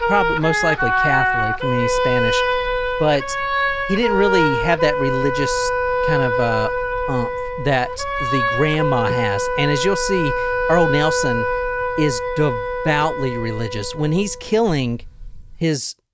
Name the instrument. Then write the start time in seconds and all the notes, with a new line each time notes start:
oboe
0.00 A#4
0.41 G#4
0.77 F#4
1.60 B4
3.19 C#5
4.01 A#4
4.77 B4
7.97 C#5
8.77 B4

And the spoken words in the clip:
probably most likely Catholic. I mean, he's Spanish, but he didn't really have that religious kind of uh, umph that the grandma has. And as you'll see, Earle Nelson is devoutly religious. When he's killing his